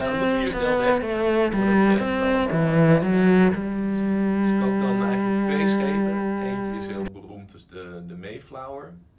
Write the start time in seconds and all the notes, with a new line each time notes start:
0.00 C4
0.53 B3
1.01 A3
1.52 G3
1.98 C4
2.51 E3
3.01 F#3
3.52 G3